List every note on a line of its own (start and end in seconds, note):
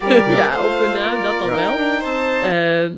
0.00 0.50 G3
0.00 0.50 G4
0.00 0.50 A#4
0.00 0.51 D5
0.50 1.01 A3
0.50 1.51 F4
0.50 0.98 C5
0.50 1.01 F5
0.98 1.50 A#3
0.98 1.98 A#4
0.98 1.52 D5
1.50 1.75 D#4
1.50 2.52 D#4
1.50 2.03 G5
1.76 2.02 D4
1.98 2.49 C5
1.98 2.52 A5
2.04 2.52 C4